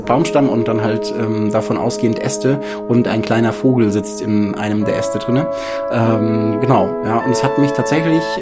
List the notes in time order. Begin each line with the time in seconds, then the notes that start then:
0.00 G#3 D#4 C5 G#5
4.79 C#4 E4 C#5
6.03 B3 G#4
7.19 A3 C#5 A5